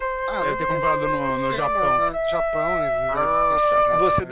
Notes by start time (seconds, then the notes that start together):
0.00 C5
1.57 D5
2.12 E5
3.16 D5